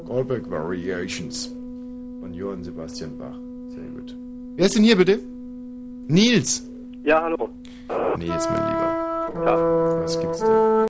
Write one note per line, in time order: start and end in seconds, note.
0.00 8.26 B3
8.26 9.30 E4
9.34 10.37 E3
10.38 10.88 A3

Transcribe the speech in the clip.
Goldberg-Variations von Johann Sebastian Bach. Sehr gut. Wer ist denn hier bitte? Nils. Ja, hallo. Nils, mein Lieber. Tag. Was gibt's denn?